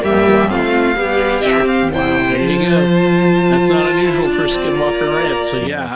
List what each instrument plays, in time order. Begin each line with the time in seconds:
0.00 cello G3, viola A#3, violin G4 E5
0.47 cello A3, viola C4, violin F4 F5
0.94 viola G3, cello B3, violin G4
1.42 viola C4, cello C4, violin E5
1.66 violin F5
1.92 cello C3, viola E4, violin C5 G5
2.38 cello F3, viola F4, violin A5
3.81 cello F4
4.03 cello E4
4.25 cello D4, violin D5
4.53 cello C4
4.74 cello A#3, violin A#5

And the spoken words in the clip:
Oh wow. there you Yeah. go. Wow. There you go. That's not unusual for Skinwalker Ranch. So yeah, Yeah.